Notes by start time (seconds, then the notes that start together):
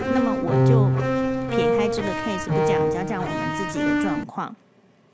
0.00 C4
0.48 C3
0.99 C4
1.49 A#3
2.00 D#4
2.49 D#3
3.26 D#4
3.75 D4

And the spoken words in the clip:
那么我就 撇开这个 case 不讲，讲讲我们自己的状况。